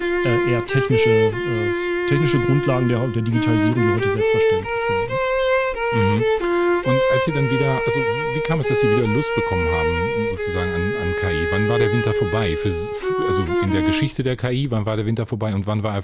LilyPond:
\new Staff \with { instrumentName = "violin" } { \time 4/4 \tempo 4 = 136 f'4. g'8 a'4 f'4~ | f'2.~ f'8 dis'8~ | dis'8 f'8 g'8 a'4 ais'4 c''8~ | c''4 ais'4 a'8 f'4 c''8~ |
c''8 ais'2. gis'8~ | gis'8 ais'2. gis'8~ | gis'1~ | gis'4. fis'4 f'8 dis'4 | }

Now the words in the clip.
äh, eher technische, äh, technische Grundlagen der, der Digitalisierung, die heute selbstverständlich sind. Ne? Mhm. Und als Sie dann wieder, also wie kam es, dass Sie wieder Lust bekommen haben, sozusagen an, an KI? Wann war der Winter vorbei? Für, also in der Geschichte der KI, wann war der Winter vorbei und wann war er